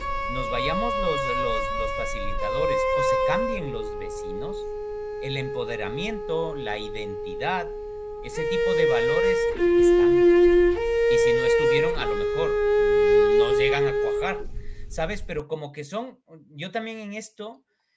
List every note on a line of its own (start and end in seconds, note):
0.00 2.38 C#5
2.38 3.57 C5
3.57 8.36 G#4
8.36 9.56 A#4
9.57 10.76 F4
10.76 11.96 A#4
11.99 14.39 G#4